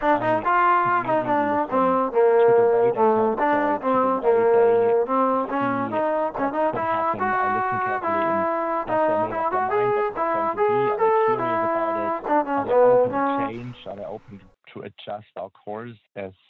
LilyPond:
\new Staff \with { instrumentName = "trombone" } { \time 4/4 \tempo 4 = 142 d'8 dis'8 f'4. dis'8 d'4 | c'4 ais2 a4 | d'4 c'4 ais2 | c'4 cis'4 dis'4 cis'8 dis'8 |
e'4 fis'2 e'4~ | e'4 dis'4 e'8 fis'8 gis'4 | e'4 gis'4 a'4 e'4~ | e'4 d'8 cis'8 b4 cis'4 | }